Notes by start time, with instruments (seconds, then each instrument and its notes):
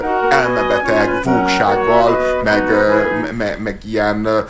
0.00 bassoon D#4, clarinet F#4, oboe A#4, flute F#5
0.21 bassoon A#3
0.40 bassoon B3, oboe D#5, flute G#5
0.81 bassoon C#4, clarinet F4, oboe C#5
1.05 oboe B4
1.22 bassoon F#3, clarinet C#4, oboe A#4, flute F#5
1.64 bassoon A#3, clarinet F#4, oboe C#5
1.86 flute E5
2.03 bassoon B3, oboe B4, flute D#5
2.44 bassoon B2, clarinet D#4, oboe F#4, flute B4
2.85 bassoon E3, clarinet E4, oboe G#4
3.07 clarinet D#4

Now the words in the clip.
elmebeteg vóksággal, meg, meg, meg ilyen